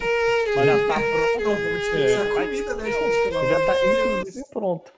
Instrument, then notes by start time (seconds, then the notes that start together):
violin
0.00 A#4
0.46 G#4
0.95 A#4
1.38 G#4
2.84 A#4
3.30 C5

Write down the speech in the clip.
Já tá pronto. Não vamos desperdiçar É. comida, né, gente? Pelo Já amor tá de Deus. inclusive pronto.